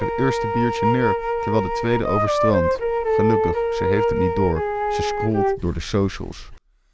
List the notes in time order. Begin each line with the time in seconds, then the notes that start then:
0.00 A#4
2.02 D#5
2.26 D5
2.52 C5
2.79 A#4
3.04 A4
3.53 A#4
4.54 G#4
5.33 G4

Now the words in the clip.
het eerste biertje neer terwijl de tweede overstroomt. Gelukkig, ze heeft het niet door. Ze scrolt door de socials.